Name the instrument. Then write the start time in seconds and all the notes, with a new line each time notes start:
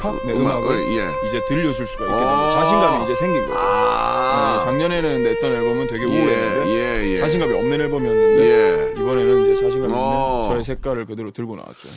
viola
0.00 C5
1.97 D5
2.97 C5
3.47 B4
3.95 C5
4.96 A#4
5.97 C5
7.00 A#4
7.98 A4
8.95 G4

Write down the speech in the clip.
힙합? 네, 음악을, 음악을 예. 이제 들려줄 수가 있게 된 어. 거예요. 자신감이 이제 생긴 거죠. 아. 네, 작년에는 냈던 앨범은 되게 예, 우울했는데 예, 예. 자신감이 없는 앨범이었는데 예. 이번에는 이제 자신감 있는 어. 저의 색깔을 그대로 들고 나왔죠.